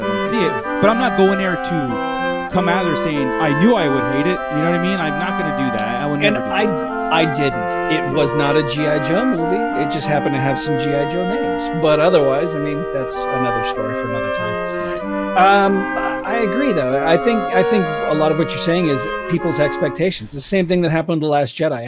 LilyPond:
<<
  \new Staff \with { instrumentName = "flute" } { \time 4/4 \tempo 4 = 96 d''2 e''8 fis''8 g''4 | d''4 c''4 d''4 e''4 | d''2 dis''4 f''4~ | f''4 d''4 dis''4 f''4 |
g''4 f''2 dis''4~ | dis''4 g''4 dis''8 d''8 dis''4 | d''4 c''4 dis''4 f''4 | fis''8 f''8 dis''2 cis''4 | }
  \new Staff \with { instrumentName = "oboe" } { \time 4/4 b'8 a'8 g'2 c''4 | b'4 a'4 g'2~ | g'2. f'8 g'16 f'16 | a'4 ais'4 g'4 ais'4~ |
ais'1~ | ais'4 d''4 c''2 | b'4 g'4 c''4 cis''4~ | cis''2 c''4 gis'4 | }
  \new Staff \with { instrumentName = "clarinet" } { \time 4/4 g'4 d'8 b8 c'2 | g'8 f'8 e'4 d'4 c'4 | b2 c'2 | f'2 dis'4 d'4 |
dis'2 d'4 g'4~ | g'2. gis'8 f'8 | d'8 dis'16 f'16 dis'4 g'4 gis'4 | ais'2 gis'8. fis'16 f'4 | }
  \new Staff \with { instrumentName = "bassoon" } { \time 4/4 g8 a8 b8 g8 c'4 e8 f8 | g4 a4 b4 c'4 | g2 c'8 ais8 a4 | f4 ais4 c'4 ais8 gis8 |
g8 gis8 ais2 dis4~ | dis4 b4 c'4 f4 | g4 c4 c'4 cis'8 c'8 | ais8 gis8 fis4 gis4 cis4 | }
>>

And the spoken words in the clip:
I want to see it, but I'm not going there to come out of there saying I knew I would hate it. You know what I mean? I'm not going to do that. I will never And do I, that. So. I didn't. It Yeah. was not a GI Joe movie. It just happened to have some GI Joe names. But otherwise, I mean, that's another story for another time. Right. Um, I agree, though. I think I think a lot of what you're saying is people's expectations. The same thing that happened to the Last Jedi.